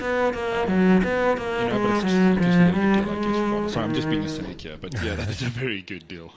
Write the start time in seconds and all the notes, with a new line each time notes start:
0.00 B3
0.33 A#3
0.67 F#3
1.03 B3
1.37 A#3
1.70 G#3
2.02 F#3
2.39 F3
2.73 G3
3.03 G#3
3.75 D#3